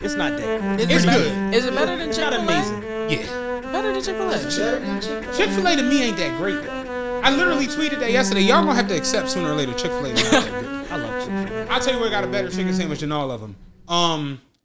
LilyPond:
\new Staff \with { instrumentName = "cello" } { \time 4/4 \tempo 4 = 149 d'4 a8 g8 f4 g4 | c'4 a4 gis4 a4 | b4 c'4 a4 d'4 | g8 a8 b8 g8 d'4 e'4 |
d'8 c'8 b4 c'4 d'4 | g2 c'2 | b4 a4 b8 cis'8 d'8 b8 | g8 a8 b4 b,4 fis4 | }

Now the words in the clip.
It's not that good. is it's it better, good. Is it better than It's Chick not Fil A? amazing. Yeah. Better than Chick Fil A. Better than Chick Fil A. Chick Fil A to me ain't that great though. I literally tweeted that yesterday. Y'all gonna have to accept sooner or later Chick Fil A is not that good. I love Chick Fil A. I'll tell you where got a better chicken sandwich than all of them. Um,